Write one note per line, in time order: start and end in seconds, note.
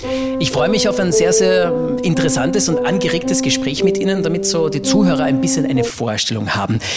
0.02 0.53 C4
0.53 1.07 B3
1.10 1.63 A3
1.63 2.13 B3
2.13 2.67 C4
2.69 3.22 B3
3.22 3.76 C4
3.78 4.83 G3
4.83 5.75 C4
5.75 5.89 A#3